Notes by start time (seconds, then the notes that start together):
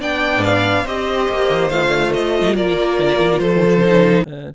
0.00 B3 D4 D5 G5
0.44 F5
0.83 C4 G4 C5 D#5
1.28 A#3
1.69 A3 F4 F5
2.13 D#5
2.55 A#3 A#4 D5
3.39 F3 A4 C5
3.84 D#4